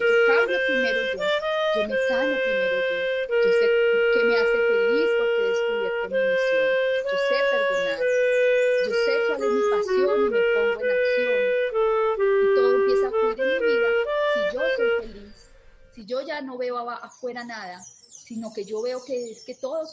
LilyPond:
\new Staff \with { instrumentName = "clarinet" } { \time 4/4 \tempo 4 = 128 ais'4 c''4. d''8 dis''4 | c''2. ais'4~ | ais'1~ | ais'4 c''2 cis''4~ |
cis''4 b'2 ais'4 | gis'4 fis'8 gis'8 ais'4 b'4~ | b'4 a'4 g'2 | a'8 c''8 ais'4 d''4 c''8 ais'8 | }